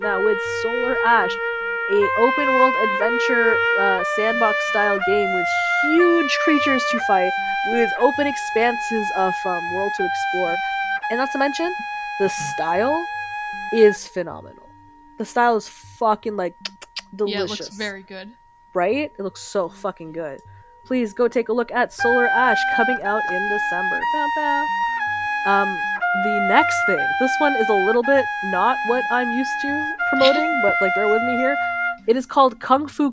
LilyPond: \new Staff \with { instrumentName = "trumpet" } { \time 4/4 \tempo 4 = 60 ais'2 c''4 ais'4 | d''4 f''4 d''4 g''4 | gis''2 g''4 gis''4~ | gis''2 ais''2~ |
ais''1~ | ais''2 g''4 gis''4 | ais''4 gis''4 f''4 g''4 | gis''2 f''2 | }